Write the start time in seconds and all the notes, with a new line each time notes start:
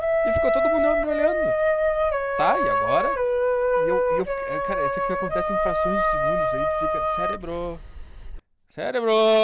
0.00 E5
1.07 D#5
2.11 C#5
3.16 B4
4.25 C#5
5.29 D#5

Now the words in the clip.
e ficou todo mundo me olhando. Tá, e agora? E eu, e eu é, cara, isso aqui acontece em frações de segundos aí, tu fica, cérebro, cérebro,